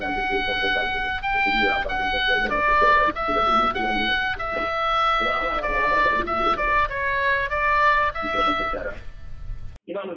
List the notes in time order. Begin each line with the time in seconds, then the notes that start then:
0.00 F#5
1.22 G5
1.88 F#5
2.49 D5
3.14 E5
3.74 F#5
4.38 E5
5.62 D5
6.26 E5
6.57 D5
6.89 C#5
7.49 D5
8.14 E5